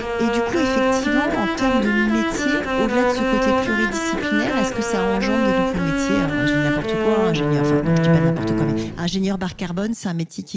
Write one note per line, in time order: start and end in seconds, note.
0.00 0.52 A#3
0.54 1.03 C4
1.03 1.29 D4
1.34 1.58 E4
1.58 1.84 C4
1.84 2.09 F4
2.09 2.35 E4
2.37 2.63 D4
2.64 2.89 C4
2.89 3.15 B3
3.15 3.66 C4
3.66 3.92 F4
3.92 4.18 E4
4.20 4.47 D4
4.49 4.71 C4
4.71 5.21 A#3
5.21 5.73 C4
5.77 6.29 C#4
6.29 6.81 D4
6.81 7.34 A3
7.34 7.83 D3
7.83 8.35 E3
8.35 8.87 A2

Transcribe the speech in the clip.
Et du coup, effectivement, en termes de métier, au-delà de ce côté pluridisciplinaire, est-ce que ça engendre des nouveaux métiers? Alors, je dis n'importe quoi, ingénieur. Enfin, non, je dis pas n'importe quoi, mais ingénieur bar carbone, c'est un métier qui